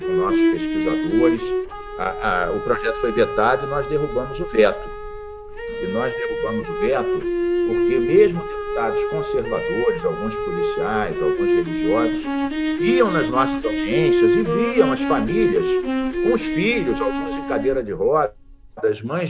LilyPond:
\new Staff \with { instrumentName = "viola" } { \time 4/4 \tempo 4 = 108 fis'8 e'8 dis'4 e'8 fis'8 gis'4~ | gis'1~ | gis'2 ais'2 | gis'8 fis'8 f'2 gis'4~ |
gis'4 ais'4 gis'2 | fis'8 f'8 dis'4 cis'8 dis'8 f'8 dis'8 | cis'8 dis'8 f'4 ais8 c'8 cis'8 f'8 | fis'8 c'8 f'8 dis'8 cis'2 | }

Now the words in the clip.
com nossos pesquisadores. A, a, o projeto foi vetado e nós derrubamos o veto. E nós derrubamos o veto porque, mesmo deputados conservadores, alguns policiais, alguns religiosos, iam nas nossas audiências e viam as famílias com os filhos, alguns em cadeira de rodas, mães